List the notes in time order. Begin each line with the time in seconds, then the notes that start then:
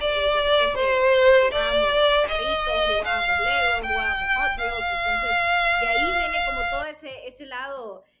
0.00 D5
0.75 C5
1.51 D5
2.28 D#5
3.05 F5
3.83 G5
4.57 F5